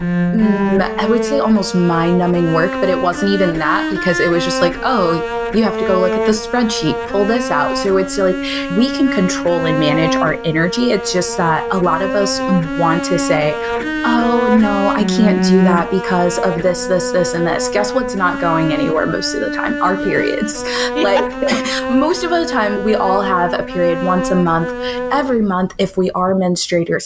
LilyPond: \new Staff \with { instrumentName = "cello" } { \time 4/4 \tempo 4 = 76 f8 g8 a4 ais4 c'4 | d'8 dis'8 f'8 c'8 ais4 a4 | ais4 c'4 cis'2 | c'4 ais2 c'4 |
cis'4 ais8 dis'8 b8 cis'8 fis4 | ais4 b2 cis'4 | d'2 b4 c'4 | b2 c'4 b4 | }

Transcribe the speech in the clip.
Mm, I would say almost mind numbing work, but it wasn't even that because it was just like, oh, you have to go look at the spreadsheet, pull this out. So it's like we can control and manage our energy. It's just that a lot of us want to say, oh no, I can't do that because of this, this, this, and this. Guess what's not going anywhere most of the time? Our periods. Yeah. Like most of the time, we all have a period once a month, every month if we are menstruators.